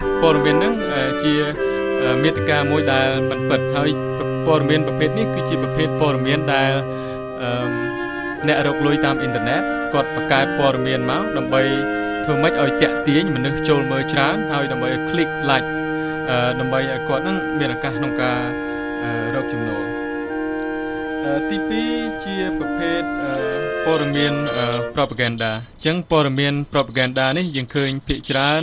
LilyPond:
<<
  \new Staff \with { instrumentName = "clarinet" } { \time 4/4 \tempo 4 = 77 g'4 d''4 c''4 b'4 | c''4 dis''2.~ | dis''4.~ dis''16 gis''4 g''4 f''16~ | f''8. g''4 dis''4 f''4~ f''16~ |
f''8. g''2.~ g''16~ | g''2. gis''4~ | gis''2 g''2~ | g''4 f''4 dis''4 d''4 | }
  \new Staff \with { instrumentName = "clarinet" } { \time 4/4 d'4 a'4 g'2~ | g'1~ | g'4.~ g'16 f'4 ais'4~ ais'16~ | ais'2~ ais'8. c''4 ais'16~ |
ais'1~ | ais'1~ | ais'1~ | ais'2 c''4 ais'4 | }
  \new Staff \with { instrumentName = "cello" } { \time 4/4 b4 d'4 e'4 d'4 | c'1~ | c'4.~ c'16 f'4 dis'4 d'16~ | d'8. dis'8 d'8 dis'2 d'16~ |
d'8. dis'2.~ dis'16~ | dis'2. f'4~ | f'2. dis'4~ | dis'4 f'2. | }
  \new Staff \with { instrumentName = "tuba" } { \time 4/4 g4 fis4 g4 g,4 | c1~ | c8. c'4 d'4 dis'4 ais16~ | ais8. dis8 f8 g4 gis4 ais16~ |
ais8. dis2.~ dis16~ | dis2 dis'4 d'4~ | d'2 dis'2~ | dis'4 d'4 a4 ais4 | }
>>